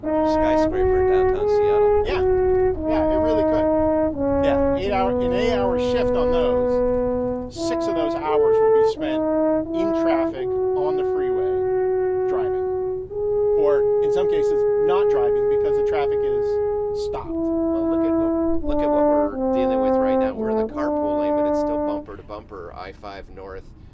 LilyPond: \new Staff \with { instrumentName = "horn" } { \time 4/4 \tempo 4 = 87 dis'4 fis'4 gis'4 fis'4 | dis'2 cis'4 b4~ | b2. e'4 | a'4 dis'4 e'4 fis'4~ |
fis'2. gis'4~ | gis'1~ | gis'4 e'2 d'4 | c'4. a8 d'2 | }